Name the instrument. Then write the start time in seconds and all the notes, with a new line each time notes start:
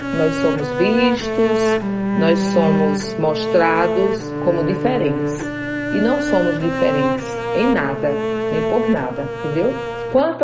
cello
0.00 C#4
0.58 B3
1.21 A3
1.81 G3
3.02 A3
4.18 D3
5.42 D4
6.61 C4
7.18 A#3
7.77 A3
8.97 A#3